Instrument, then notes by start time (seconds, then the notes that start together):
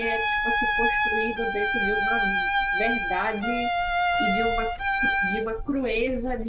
violin
0.00 G#5
1.36 G5
3.41 F5
4.78 G5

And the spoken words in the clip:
é tipo assim construído dentro de uma verdade e de uma de uma crueza de